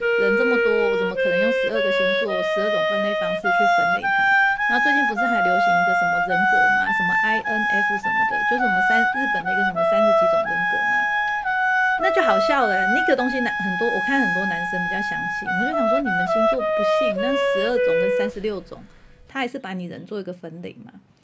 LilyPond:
\new Staff \with { instrumentName = "clarinet" } { \time 4/4 \tempo 4 = 105 ais'2 c''4 cis''4 | dis''2 f''4 g''4 | gis''4 f''2 fis''4 | a''4 gis''4 a''8 gis''8 fis''4 |
gis''8 fis''8 e''4~ e''16 gis''4.~ gis''16 | fis''4 e''4 fis''4 gis''4~ | gis''2. fis''8 e''8 | fis''8 e''8 dis''4 cis''4 b'4 | }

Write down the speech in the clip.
人这么多，我怎么可能用十二个星座、十二种分类方式去分类它？” 然后最近不是还流行一个什么人格嘛，什么 INF 什么的，就什么三日本的一个什么三十几种人格嘛。那就好笑了，那个东西男很多，我看很多男生比较相信，我就想说你们星座不信，那十二种跟三十六种，他还是把你人做一个分类嘛？